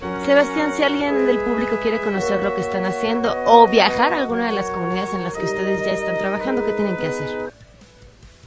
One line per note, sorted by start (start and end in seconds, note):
0.00 1.07 F#3
0.00 1.08 C#4
0.00 1.06 A#4
0.00 1.06 F#5
1.06 2.14 G#3
1.06 2.12 G#4
1.06 2.13 B4
1.06 3.20 E5
2.12 3.20 A#3
2.12 5.33 F#4
2.12 3.74 C#5
3.20 4.27 B3
3.20 4.30 D#5
3.75 4.29 B4
4.27 5.34 F#3
4.27 6.97 A#4
4.27 5.34 C#5
5.34 6.43 G3
5.34 7.50 D#4
5.34 6.40 D#5
6.40 6.96 G#3
6.40 7.47 B4
6.97 7.50 B3
6.97 7.50 G#4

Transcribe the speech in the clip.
Sebastián, si alguien del público quiere conocer lo que están haciendo o viajar a alguna de las comunidades en las que ustedes ya están trabajando, ¿qué tienen que hacer?